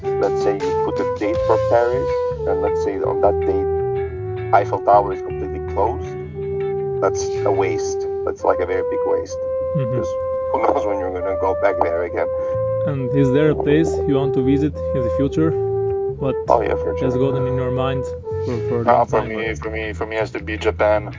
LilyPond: \new Staff \with { instrumentName = "horn" } { \time 4/4 \tempo 4 = 102 g'4 a'8 b'8 c''4 b'4 | a'4 g'2 fis'4~ | fis'2~ fis'8. g'4~ g'16~ | g'2~ g'16 c''8 b'4 c''16~ |
c''2. d''4~ | d''8 c''4. b'4 g'4~ | g'4 c''4 g'4. a'8 | b'2. a'8 gis'8 | }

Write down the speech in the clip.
Let's say you put a date for Paris and let's say on that date Eiffel Tower is completely closed. That's a waste. That's like a very big waste. mhm. Because who knows when you're going to go back there again. And is there a place you want to visit in the future? What Oh yeah, for sure. has gotten in your mind for, for a long for time? me, for me, for me, has to be Japan.